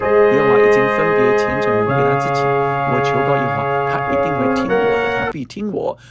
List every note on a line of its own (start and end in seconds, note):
0.00 1.87 G#3
0.00 4.65 G#4
0.00 1.85 C5
0.00 1.88 D#5
1.85 4.06 C#3
1.85 5.29 C#5
1.85 4.68 F5
4.08 4.37 C#4
4.37 4.68 C4
4.68 5.31 A#3
4.68 5.30 A#4
4.68 5.31 F#5